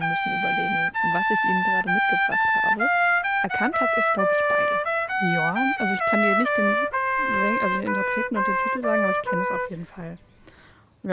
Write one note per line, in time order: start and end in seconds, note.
0.00 0.92 G5
0.93 1.86 A5
1.86 2.31 G5
2.31 2.77 A5
2.78 3.23 F5
3.23 3.46 G5
3.49 3.72 F#5
3.72 4.17 E5
4.17 4.84 D5
4.84 5.07 E5
5.08 5.54 F#5
5.54 5.78 G5
5.78 5.99 F#5
5.99 6.44 E5
6.44 6.90 D5
6.92 7.84 C5
7.85 8.32 B4
8.35 8.81 C5
8.83 9.25 D5
9.25 9.71 B4